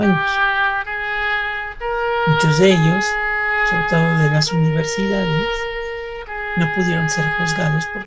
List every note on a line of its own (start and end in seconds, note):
0.01 0.85 G4
0.85 1.75 G#4
1.80 2.69 A#4
2.69 4.46 G#4
4.46 6.25 A#4
6.27 8.05 G#4